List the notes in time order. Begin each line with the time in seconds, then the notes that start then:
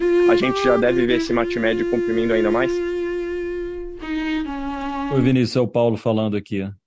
0.00 F4
0.41 G4
0.87 F4
1.08 E4
1.27 F4
4.01 D#4
4.45 C#4